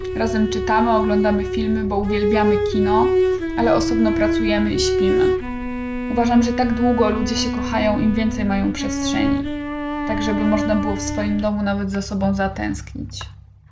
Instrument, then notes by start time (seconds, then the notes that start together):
viola
0.00 F#4
2.04 G#4
2.71 F#4
3.39 E4
4.72 F#4
5.39 B3
8.77 C#4
9.44 D4